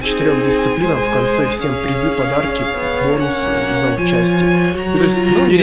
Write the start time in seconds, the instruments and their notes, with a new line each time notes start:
0.00 cello C4, viola D#4, violin G#4 G#5
0.79 cello G#3, viola G#4, violin C5
1.58 cello C#4, violin C#5 F5
2.73 cello B3
3.18 cello A#3, viola C#4, violin F#5
3.96 cello F3, viola F4, violin G#5
4.73 cello F#3, viola F#4, violin A#5
5.13 viola F4